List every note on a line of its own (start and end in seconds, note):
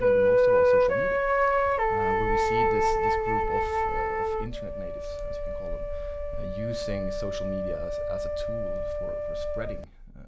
0.00 0.89 B4
0.89 1.78 C#5
1.78 4.47 A4
4.47 9.84 D5